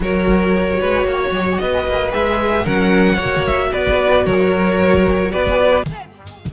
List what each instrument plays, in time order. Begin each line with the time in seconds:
0.00 cello F#3, viola F#4, violin A#4 C#5
0.79 cello G#3, violin B4
1.03 cello A#3, violin C#5
1.31 cello F#3
1.58 cello B3, violin B4 D#5
1.86 cello A#3
2.10 cello G#3, viola G#4, violin E5
2.64 cello F#3, viola C#4, violin A#4 F#5
3.15 cello A#3, viola F#4, violin C#5
3.46 violin E5
3.72 cello B3, violin B4 D5
4.25 cello F#3, violin A#4 C#5
5.31 cello B3, violin B4 D5